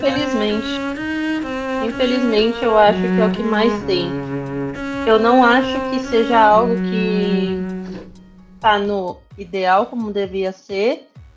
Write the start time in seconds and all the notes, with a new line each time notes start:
0.00 C4
0.50 C#4
0.96 D#4
1.42 C4
1.90 C#4
2.39 A#3
2.87 F#3
3.35 G#3
3.80 C#3
4.75 C#4
5.11 C4
6.04 C#4
6.52 F#3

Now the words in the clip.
né? Infelizmente. Infelizmente, eu acho que é o que mais tem. Eu não acho que seja algo que tá no ideal como devia ser,